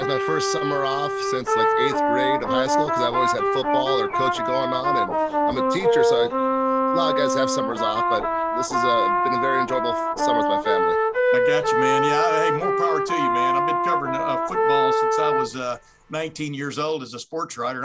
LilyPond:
\new Staff \with { instrumentName = "trombone" } { \time 4/4 \tempo 4 = 124 g'2. a'4 | d'4 c'8 d'8 e'8 f'8 g'8 d'8 | g'8 f'8 e'4 f'8 dis'8 d'8 c'8 | ais4 c'2. |
e'8 f'8 e'4 f'2 | e'4 d'4 a'4 b'4 | a'2 g'4 f'4~ | f'4 e'4 a'2 | }